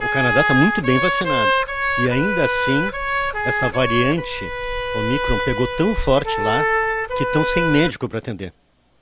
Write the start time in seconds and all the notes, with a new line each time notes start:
0.00 G#4
0.83 C#5
1.24 C5
1.67 C#5
2.09 B4
2.92 C#5
3.33 G#4
3.73 C#5
4.16 B4
6.24 A4
7.09 B4